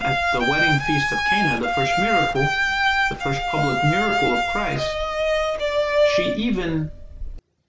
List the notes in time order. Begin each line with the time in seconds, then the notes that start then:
0.00 F5
0.40 G5
0.80 G#5
1.63 F5
2.35 G5
3.19 F5
4.77 D#5
5.59 D5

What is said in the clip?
at the wedding feast of Cana, the first miracle, the first public miracle of Christ, she even